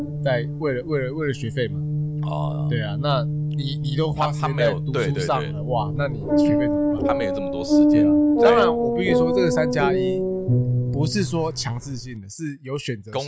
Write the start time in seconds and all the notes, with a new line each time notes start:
0.00 D3
6.28 D4
7.01 C#4
7.67 D4
8.36 A#3
9.08 B3
9.79 F#3
10.47 B2